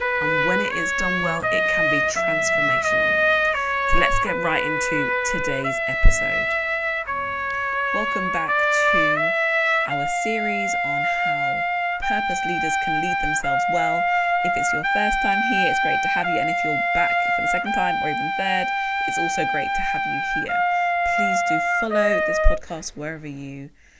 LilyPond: \new Staff \with { instrumentName = "trumpet" } { \time 4/4 \tempo 4 = 85 b'4 cis''4 dis''4 e''4 | dis''4 cis''4 b'2 | e''2 cis''2 | d''4 e''4 f''2~ |
f''4 g''2 f''4~ | f''4 g''2 f''4~ | f''4 g''2.~ | g''4 f''2 dis''4 | }